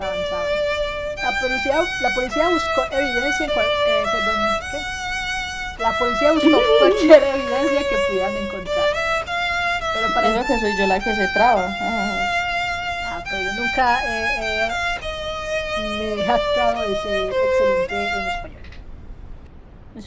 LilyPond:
\new Staff \with { instrumentName = "violin" } { \time 4/4 \tempo 4 = 104 d''2 g''4 fis''4 | e''4 fis''4 d''4 e''4 | fis''2 e''4 d''4 | cis''2. d''8 e''8 |
f''4 e''4 a''4 g''4 | f''2. g''4 | gis''4 g''8 f''8 dis''2 | d''4 dis''4 c''4 f''4 | }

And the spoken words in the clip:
avanzaban. La policía, la policía buscó evidencia en cual- eh, que don- ¿qué? La policía buscó cualquier evidencia que pudieran encontrar. Pero para Eso que soy yo la que se traba. Ah, Ah, pero yo nunca me he jactado de ser excelente en español. es